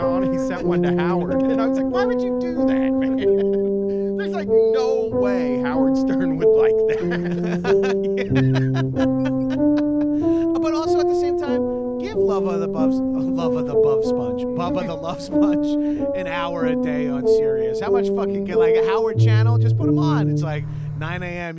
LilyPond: \new Staff \with { instrumentName = "tuba" } { \time 4/4 \tempo 4 = 94 c'4 f4 c'4 b4 | c'4 g2 a4 | b4 c'4 a4 f4 | g4 c4 c'4 d'4 |
e'4 f'4 b4 g4 | c'4 b8 a8 b4 cis'4 | d'4 cis'4 b4 a4 | g4 a4 a,4 d4 | }